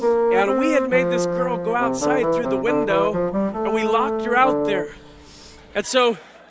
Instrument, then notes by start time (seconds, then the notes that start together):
bassoon
0.00 A#3
0.45 C4
0.91 F3
1.77 C3
1.99 D3
2.20 E3
2.42 C3
2.65 D3
2.87 E3
3.12 F3
3.32 G3
3.52 A3
4.41 D3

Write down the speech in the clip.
and we had made this girl go outside through the window, and we locked her out there. And so,